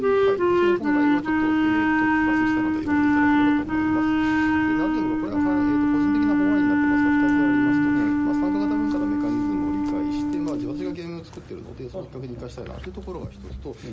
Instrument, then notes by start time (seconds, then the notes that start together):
clarinet
0.00 G4
0.37 F4
0.80 D4
1.22 D#4
2.83 D4
3.65 D#4
5.30 D4